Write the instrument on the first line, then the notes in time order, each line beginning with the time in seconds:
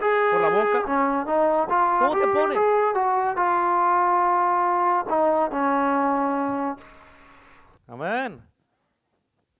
trombone
0.00 G#4
0.86 C#4
1.26 D#4
1.69 F4
2.12 G4
2.54 G#4
2.94 F#4
3.36 F4
5.09 D#4
5.51 C#4